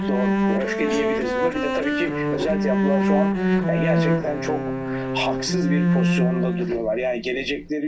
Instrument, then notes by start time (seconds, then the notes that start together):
cello
0.00 G3
0.62 A3
1.22 B3
1.52 C4
1.83 D4
2.09 D3
2.47 G3
3.35 F#3
3.62 E3
4.24 C3
5.48 F3